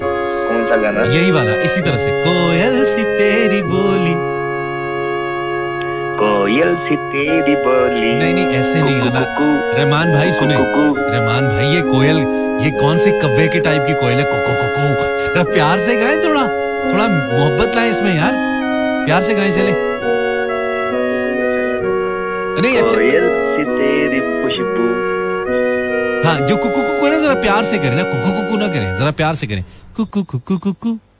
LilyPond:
<<
  \new Staff \with { instrumentName = "trumpet" } { \time 4/4 \tempo 4 = 66 cis''4. dis''8 f''4 dis''4 | cis''1 | f''2 fis''4 gis''8 fis''8 | f''8 fis''8 gis''2 f''4~ |
f''4 dis''4 f''4 fis''4 | gis''8 fis''8 e''4 fis''8 e''8 dis''4 | cis''4 e''4 dis''4 cis''4 | dis''4 f''4 fis''2 | }
  \new Staff \with { instrumentName = "clarinet" } { \time 4/4 gis'4 ais'8 c''8 cis''4 c''4 | gis'1 | cis''2. c''4 | gis'2 c''4 cis''4~ |
cis''4 c''4 cis''2 | dis''4 cis''2~ cis''8 b'8 | ais'4 gis'4 fis'8 gis'8 ais'4 | b'8 ais'8 gis'4 ais'2 | }
  \new Staff \with { instrumentName = "horn" } { \time 4/4 f'4 fis'4 gis'4. fis'8 | f'1 | gis'2 ais'4 dis'4 | cis'4 dis'4 gis'2~ |
gis'2. fis'8 f'8 | dis'4 gis'4 fis'2~ | fis'4 b8 cis'8 dis'8 e'8 fis'4~ | fis'4 cis'2. | }
  \new Staff \with { instrumentName = "tuba" } { \time 4/4 cis'4 fis4 cis4 gis4 | cis1 | cis'4 c'4 ais4 gis4 | cis'4 c'4 gis4 cis'4~ |
cis'4 gis4 cis'8 c'8 ais4 | c'4 cis'8 b8 ais4 b4 | fis4 gis8 ais8 b4 fis4 | b4 cis'4 fis2 | }
>>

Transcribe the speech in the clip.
कौन सा गाना? यही वाला इसी तरह से कोयल सी तेरी बोली कोयल सी तेरी बोली। नहीं नहीं ऐसे नहीं गाना रहमान भाई कुकू, सुने। कुकू। रहमान भाई ये कोयल ये कौन से कव्वे के टाइप की कोयल है? कुकू कुकू। जरा प्यार से गाएँ थोड़ा। थोड़ा मोहब्बत लाएँ इसमें यार। प्यार से गाएँ चले। बातें कोई अच्छा है नहीं अच्छा। कोयल सी तेरी खुशबू। हाँ जो कुकू कुकू है ना जरा प्यार से करें ना। कुकू कुकू ना करें जरा प्यार से करें। कुकू कुकू कुकू।